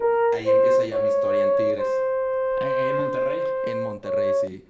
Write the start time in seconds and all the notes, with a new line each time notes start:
0.00 A#4
0.45 C5
0.90 C#5
1.77 C5
4.03 C#5